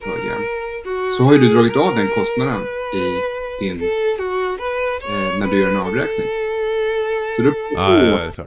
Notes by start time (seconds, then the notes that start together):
0.00 A#4
0.84 F#4
1.27 G#4
1.68 A#4
2.50 B4
3.79 A4
4.18 F#4
4.58 B4
5.00 C#5
5.43 B4
5.83 A4